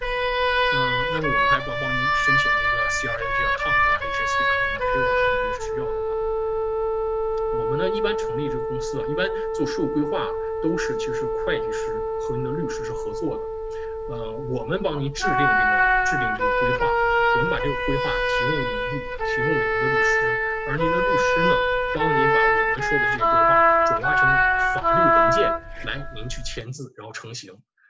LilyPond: \new Staff \with { instrumentName = "oboe" } { \time 4/4 \tempo 4 = 75 b'4. cis''8 d''2 | cis''8 d''8 cis''4 b'4 a'4~ | a'1~ | a'1~ |
a'2. fis'4~ | fis'8 b'8 ais'4 b'2 | a'2 b'4. a'8~ | a'8 gis'8 e'4 fis'4 e'4 | }